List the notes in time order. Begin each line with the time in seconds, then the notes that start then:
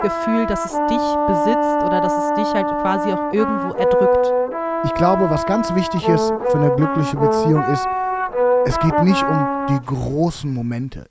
0.00 E4
0.70 D4
3.35 C#4
3.76 B3
4.51 E4
6.01 A3
6.42 B3
6.77 C#4
7.18 A3
7.54 F#4
8.31 B3
8.70 E4
8.90 D4
9.06 C#4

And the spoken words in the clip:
Gefühl, dass es dich besitzt oder dass es dich halt quasi auch irgendwo erdrückt. Ich glaube, was ganz wichtig ist für eine glückliche Beziehung ist, es geht nicht um die großen Momente.